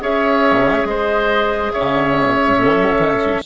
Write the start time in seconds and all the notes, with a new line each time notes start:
0.00 C#4 G#4 C#5 E5
0.84 G#3 C5 D#5
1.72 C#4 C#5 E5
2.57 A4